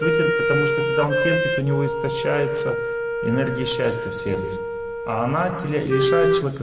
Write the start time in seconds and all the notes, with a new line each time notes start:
0.00 A#4
1.08 C5
1.61 A#4
5.88 G4